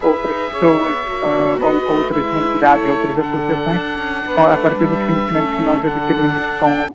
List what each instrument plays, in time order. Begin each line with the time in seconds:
0.00 cello E4, viola G#4, saxophone B4, oboe E5
0.24 cello D#4
0.51 cello C#4, saxophone C#5
0.80 cello B3
1.05 cello A#3, viola F#4
1.57 cello B3, saxophone B4, oboe D#5
1.86 cello A3
2.11 cello G#3, viola E4, oboe E5
2.63 cello A3, saxophone A4, oboe C#5
3.16 cello D3, viola D4
3.22 oboe F#5
3.71 cello D4
3.97 cello C#4
4.25 cello B3, saxophone B4
4.49 cello A3
4.75 cello G3, oboe E5
5.30 cello A3, viola C#4, saxophone A4
5.83 cello D3, viola D4, oboe F#5
6.38 cello D4
6.64 oboe G5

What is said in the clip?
outras pessoas uh, ou outras entidades, outras associações a partir dos conhecimentos que nós adquirimos com,